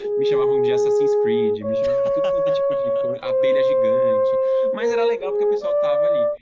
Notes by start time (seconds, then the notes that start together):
0.00 G#4
1.61 C#5
3.23 C5
4.79 A#4
5.20 G#4
5.61 D5